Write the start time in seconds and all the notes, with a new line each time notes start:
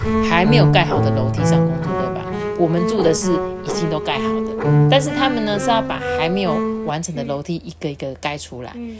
0.04 A3
0.44 D3
0.94 A2
1.38 E3
1.85 F#3
2.31 G#3
2.75 A3
3.01 G#3
3.22 F#3
3.71 G#3
4.13 A3
4.63 D3
5.08 D4
5.56 C4
5.99 B3
6.45 A3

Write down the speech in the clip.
还没有盖好的楼梯上工作，对吧？我们住的是已经都盖好的，但是他们呢是要把还没有完成的楼梯一个一个盖出来，